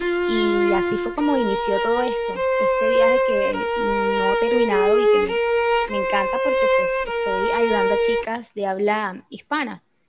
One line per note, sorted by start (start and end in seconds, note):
0.00 1.16 F4
1.18 2.35 A#4
2.35 3.53 C5
3.53 4.71 A#4
4.71 5.28 G#4
5.28 5.87 A#4
5.88 7.05 C5
7.05 8.23 A#4